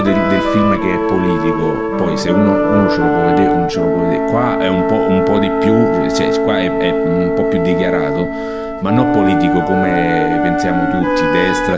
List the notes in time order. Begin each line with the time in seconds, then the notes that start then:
0.00 G#3 E4 B4 E5
0.44 D5
0.76 A3 A4 C#5
1.90 G3
2.24 F#3 D4 D5
2.60 E3
2.97 D3 F#5
3.70 A3 C#4 E5
8.83 D4 F#5
9.56 D3
10.30 D4
10.64 C#4
11.00 B3 B4 G#5